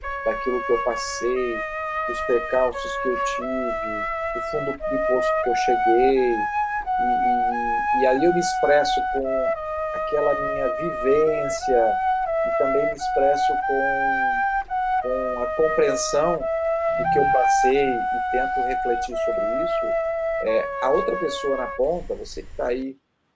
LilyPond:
\new Staff \with { instrumentName = "flute" } { \time 4/4 \tempo 4 = 88 cis''2 dis''2 | cis''4 e''2 dis''4 | fis''4 gis''4 fis''4 gis''4 | fis''4. e''8 dis''2~ |
dis''8 e''8 fis''4 e''4 fis''4 | g''4. fis''8 dis''2 | e''4 g''4 fis''2 | e''2 cis''2 | }